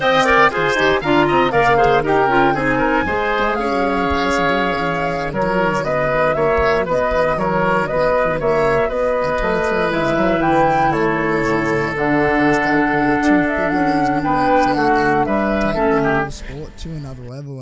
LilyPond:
<<
  \new Staff \with { instrumentName = "flute" } { \time 4/4 \tempo 4 = 118 g''4 gis''4 ais''4 f''4 | g''4 gis''2 f''4~ | f''2~ f''8 cis''4 dis''8~ | dis''8 e''4 dis''4 cis''4 dis''8~ |
dis''8 e''4 dis''2 e''8~ | e''8 g''4 cis''2 fis''8~ | fis''2~ fis''8 e''8 fis''4 | g''4 fis''4 e''2 | }
  \new Staff \with { instrumentName = "oboe" } { \time 4/4 dis''8 d''8 c''4 f''8 dis''8 d''8 c''8 | ais'4 gis'8 ais'8 c''4 cis''4~ | cis''2~ cis''8 ais'4 b'8~ | b'8 cis''4 b'4 ais'4 b'8~ |
b'8 cis''4 b'2~ b'8~ | b'4. a'2~ a'8~ | a'1 | b'4 fis'4 b'4 a'8 g'8 | }
  \new Staff \with { instrumentName = "clarinet" } { \time 4/4 c''8 ais'8 gis'8 g'8 f'4 ais'8 gis'8 | g'8 f'8 dis'4 gis'2~ | gis'2~ gis'8 fis'4.~ | fis'1~ |
fis'2.~ fis'8 e'8~ | e'2.~ e'8 d'8~ | d'1~ | d'2. cis'4 | }
  \new Staff \with { instrumentName = "bassoon" } { \time 4/4 c'4 f'8 dis'8 d'8 c'8 ais4 | dis'8 cis'8 c'4 gis4 cis'4~ | cis'2~ cis'8 fis4 b8~ | b8 ais4 b4 fis4 b8~ |
b8 ais4 b4 a4 gis8 | fis8 e4 a4 a,4 d8~ | d2 d'4 cis'4 | b4 a4 g4 a4 | }
>>